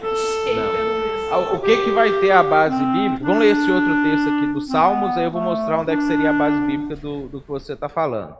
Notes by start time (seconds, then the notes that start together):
0.00 A4
1.60 G4
2.65 C4
3.20 D4
4.67 C4
4.79 B3
5.30 A3
5.86 D4